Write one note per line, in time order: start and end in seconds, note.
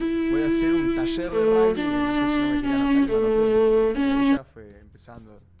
0.00 1.30 E4
1.32 1.75 A3
1.76 2.63 D4
2.63 3.07 C#4
3.08 3.95 A3
3.95 4.37 C#4